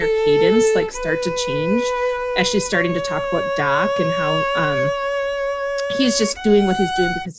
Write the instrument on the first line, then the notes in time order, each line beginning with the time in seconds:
violin
0.00 A4
0.93 B4
2.71 C#5
6.36 F#5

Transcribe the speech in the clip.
her cadence like start to change as she's starting to talk about Doc and how um, he's just doing what he's doing because